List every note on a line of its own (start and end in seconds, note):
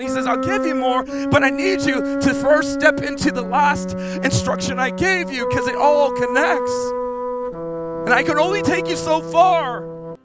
0.00 1.06 C4
1.06 3.19 C#4
3.19 5.33 F#3
5.37 7.51 B3
7.51 10.15 E3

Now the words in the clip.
He says, I'll give you more, but I need you to first step into the last instruction I gave you because it all connects. And I can only take you so far